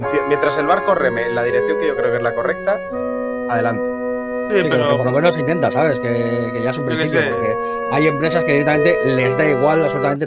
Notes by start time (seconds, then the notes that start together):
0.00 C#4 F4 G#4 C#5
0.97 F#3 F#4 A#4
1.45 G#3 B4
1.93 A#3 C#5
2.41 F#3
2.90 B3 D#5
3.41 B4
7.25 A#3 C#5
8.22 B3 B4 D#5
8.72 A3
9.19 G3 G4 E5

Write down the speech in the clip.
mientras el barco reme en la dirección que yo creo que es la correcta, adelante. Sí, pero que por lo menos se intenta, ¿sabes? Que, que ya es un principio, porque hay empresas que directamente les da igual absolutamente